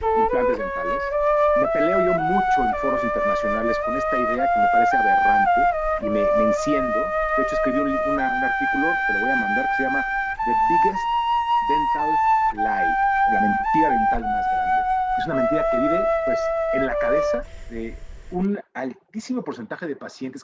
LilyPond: \new Staff \with { instrumentName = "flute" } { \time 4/4 \tempo 4 = 110 a'8 b'8 cis''4 d''4 e''4 | fis''4 d''2 dis''4 | f''4 g''4 f''8 dis''8 d''4 | dis''2. g''4~ |
g''2. a''4 | ais''2 a''4 g''4~ | g''4 a''8 g''8 fis''2 | e''2. d''4 | }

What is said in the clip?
implantes dentales, me peleo yo mucho en foros internacionales con esta idea que me parece aberrante y me, enciendo. De hecho, escribí un, un artículo, te lo voy a mandar, que se llama The Biggest Dental Lie, o la mentira dental más grande. Es una mentira que vive, pues, en la cabeza de un altísimo porcentaje de pacientes